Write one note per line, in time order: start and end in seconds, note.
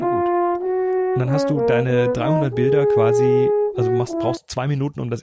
0.00 0.61 F4
0.61 1.23 F#4
1.24 1.53 C#4
1.53 1.85 A#3
1.88 2.16 B3
2.16 2.47 D#4
2.51 3.74 G#4
3.74 4.05 F#4
4.08 4.37 E4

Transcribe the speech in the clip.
Na gut. Und dann hast du deine 300 Bilder quasi, also machst, brauchst zwei Minuten, um das